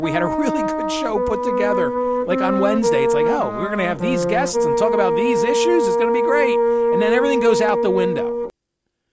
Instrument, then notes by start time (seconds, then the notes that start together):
bassoon
0.00 D#4
1.12 B3
2.27 C4
2.80 A#3
3.38 G#3
3.99 F3
4.52 A#3